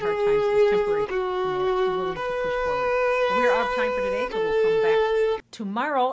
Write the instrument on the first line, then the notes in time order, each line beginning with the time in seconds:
violin
0.00 G#4
1.10 F#4
2.15 B4
4.31 A4